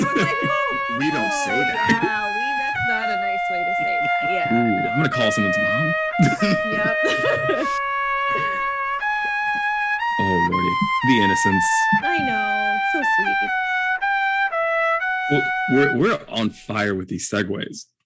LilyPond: \new Staff \with { instrumentName = "trumpet" } { \time 4/4 \tempo 4 = 120 cis''2 gis''4 fis''8 ais''8 | gis''4. fis''8 f''2~ | f''2~ f''16 dis''4.~ dis''16~ | dis''16 f''8 dis''2~ dis''8 cis''8.~ |
cis''2 gis''2 | ais''4 c'''4 ais''4 a''4 | g''2 a''8 g''8 fis''4 | g''4 e''4 fis''2 | }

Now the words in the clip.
It was like, oh, we don't oh, say that. Yeah, we. That's not a nice way to say that. Yeah, Ooh, no. I'm gonna call someone's mom. yep. yeah. Oh lordy, the innocence. I know, it's so sweet. Well, we're we're on fire with these segues.